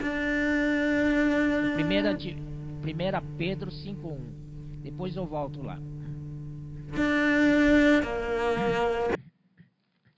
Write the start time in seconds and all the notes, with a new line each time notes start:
0.00 D4
2.14 D3
6.96 D4
8.02 A#3